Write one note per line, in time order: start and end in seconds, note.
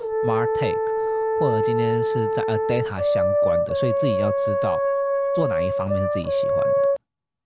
0.00 2.93 A4
2.96 3.68 D5
3.68 5.87 C#5
5.87 6.24 D5
6.24 6.96 C#5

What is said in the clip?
Martech，或者今天是在呃 data 相关的，所以自己要知道 做哪一方面是自己喜欢的。